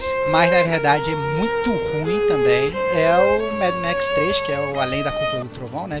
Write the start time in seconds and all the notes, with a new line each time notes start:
0.00 C5
0.69 A#4
2.04 G#4
2.72 C5
3.39 C#5
4.75 D#5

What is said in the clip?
mas na verdade é muito ruim também, é o Mad Max 3, que é o Além da Cúpula do Trovão, né?